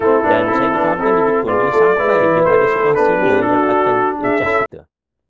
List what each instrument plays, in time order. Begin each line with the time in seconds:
0.00 tuba A3, trombone C4, horn E4, trumpet A4
0.23 tuba B3, trombone D4
0.47 tuba C4, trombone E4
0.73 tuba B3, trombone D4
0.97 tuba C4, trombone E4, horn A4
1.46 tuba B3, trombone F4, horn G#4, trumpet D5
1.71 tuba A3, horn A4
1.97 tuba G#3, trombone E4, horn B4
2.21 tuba E3
2.44 tuba A3, trumpet C5
2.72 horn A4
2.94 tuba B3, trombone D4, trumpet B4
3.19 tuba C4, horn G4
3.41 tuba D4, horn F#4, trumpet A4
4.19 horn G#4, trumpet E5
4.42 tuba C#4, trombone E4, horn A4